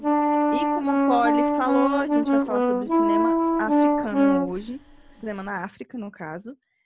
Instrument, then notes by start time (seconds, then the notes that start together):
saxophone
0.00 D4
0.81 C#4
1.21 D4
1.62 C#4
2.05 D4
2.23 C#4
2.46 B3
2.86 E4
3.65 D4
4.09 C#4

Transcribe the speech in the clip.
E como a Polly falou, a gente vai falar sobre o cinema africano hoje, cinema na África, no caso.